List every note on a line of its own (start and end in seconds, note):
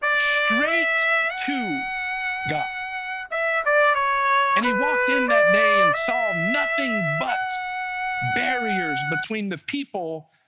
0.01 0.67 D5
0.67 1.29 E5
1.29 3.27 F#5
3.30 3.63 E5
3.65 3.94 D5
3.94 4.60 C#5
4.63 5.27 B4
5.27 5.93 D5
5.93 7.25 E5
7.27 9.24 F#5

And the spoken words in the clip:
straight to God. And he walked in that day and saw nothing but barriers between the people